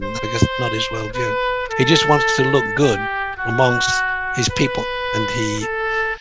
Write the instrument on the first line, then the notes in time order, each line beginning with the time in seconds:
oboe
0.01 C5
1.13 B4
1.69 A4
2.81 G4
3.36 F#4
4.48 B4
5.60 A4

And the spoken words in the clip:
in that because it's not his worldview. He just wants to look good amongst his people. And he,